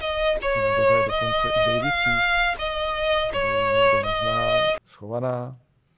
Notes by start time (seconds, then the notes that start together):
0.00 D#5
0.42 C#5
1.09 D#5
1.82 F5
2.58 D#5
3.33 C#5
4.03 D#5